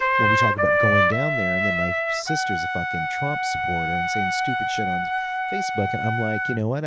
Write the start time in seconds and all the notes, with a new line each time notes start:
0.00 C5
0.57 D5
1.11 E5
2.26 F#5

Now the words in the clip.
when we talk about going down there, and then my sister's a fucking Trump supporter and saying stupid shit on Facebook, and I'm like, you know what?